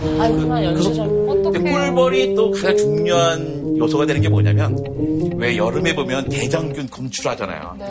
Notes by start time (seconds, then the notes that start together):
0.00 D#3
1.03 G#3
1.29 G3
1.57 F3
2.09 G3
2.62 G#3
3.13 C#3
3.61 D#3
4.16 G#2
4.70 C#3
4.98 D#3
5.20 F3
5.73 F#3
6.27 C#3